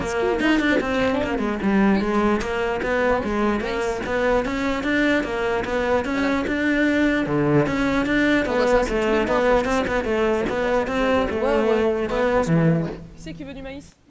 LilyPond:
\new Staff \with { instrumentName = "cello" } { \time 4/4 \tempo 4 = 149 ais4 dis'8 d'8 c'4 ais8 gis8 | g4 gis4 ais4 b4 | gis4 ais4 b4 cis'4 | d'4 ais4 b4 cis'4 |
d'2 d4 cis'4 | d'4 b4 a4 b4 | c'8 b8 a4 b4 c'4 | a2 b4 e4 | }